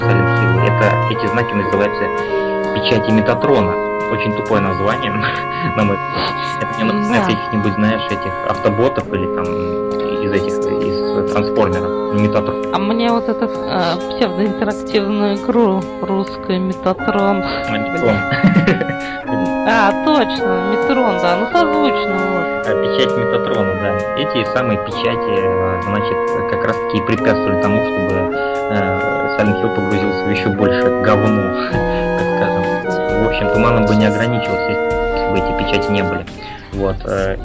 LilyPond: <<
  \new Staff \with { instrumentName = "trumpet" } { \time 4/4 \tempo 4 = 53 ais'8 c''8 cis''2 c''4 | cis''1 | dis''1~ | dis''2. f''4~ |
f''8 fis''8 gis''4 fis''4 f''4 | dis''2 cis''2 | dis''4 f''4 fis''4 dis''4 | gis''4 fis''8 f''2~ f''8 | }
  \new Staff \with { instrumentName = "horn" } { \time 4/4 f'4 ais'2 gis'4~ | gis'1~ | gis'1~ | gis'1~ |
gis'2 ais'8 c''8 cis''4~ | cis''4 c''4 ais'2 | gis'2 ais'4 fis'4 | b'4 ais'8 b'8 ais'4. gis'8 | }
  \new Staff \with { instrumentName = "trombone" } { \time 4/4 cis'8 dis'8 f'4 dis'2 | f'1 | c'1~ | c'2. cis'4~ |
cis'4 dis'4 cis'8 dis'8 f'8 cis'8 | ais'4 gis'4 f'2 | dis'4 cis'2 b8 cis'8 | dis'8 d'8 dis'2 d'4 | }
  \new Staff \with { instrumentName = "tuba" } { \time 4/4 ais,4 ais8 gis8 g4 gis4 | cis2. cis'4 | gis1~ | gis2. cis'4~ |
cis'4 c'4 ais4 gis4 | g4 gis4 ais2 | c'4 cis'4 fis4 b4 | f4 fis8 gis8 ais2 | }
>>